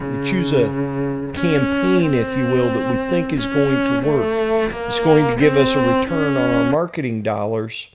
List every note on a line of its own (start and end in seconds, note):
0.00 1.35 C#3
1.36 2.01 C#4
2.01 3.36 C4
3.38 4.03 C#4
4.03 4.70 A3
4.70 5.38 A#3
5.40 6.07 C4
6.08 6.74 C#4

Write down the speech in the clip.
We choose a campaign, if you will, that we think is going to work. It's going to give us a return on our marketing dollars.